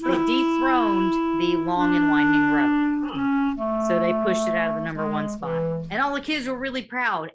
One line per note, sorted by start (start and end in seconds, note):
0.00 1.75 E4
1.75 3.10 D4
3.13 3.55 C#4
3.55 4.90 A3
4.92 5.37 G#3
5.39 5.84 E3